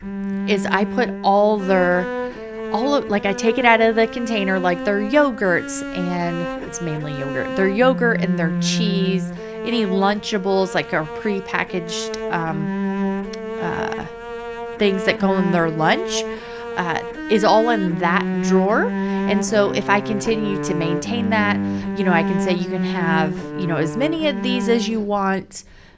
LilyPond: \new Staff \with { instrumentName = "cello" } { \time 4/4 \tempo 4 = 77 g2 c'8 b8 a4 | b4 c'2 cis'4 | c'8 ais8 c'4 f2 | a4 ais2 a4 |
g4 a4 ais4 a8 g8 | a4 ais4 dis'4 fis4 | g4 c4 d4 g,4 | g4 fis4 d4 g4 | }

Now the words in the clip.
is I put all their all of like I take it out of the container like their yogurts and it's mainly yogurt. Their yogurt and their cheese, any lunchables like our prepackaged um uh, things that go in their lunch uh, is all in that drawer. And so if I continue to maintain that, you know, I can say you can have, you know, as many of these as you want.